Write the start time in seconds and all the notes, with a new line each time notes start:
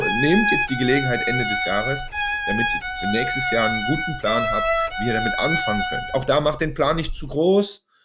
0.00 G#5
0.67 F#5
2.12 G#5
2.81 F#5
4.25 E5
4.90 F#5